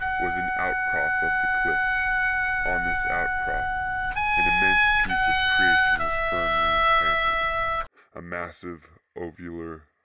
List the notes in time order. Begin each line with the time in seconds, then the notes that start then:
0.00 F#5
4.15 G#5
5.08 F#5
5.98 E5